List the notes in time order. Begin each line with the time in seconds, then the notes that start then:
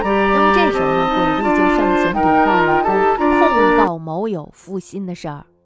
0.00 G3 G4 D5 A#5
0.72 C4 D#5 A5
1.06 D#4
1.40 D4 F4 D5
1.79 C5
2.12 D#4 A#4 G5
2.45 F4 A5
2.66 G5
2.83 G4 A4 A5
3.17 D4 F4 D5 A#5
3.53 A#3 D4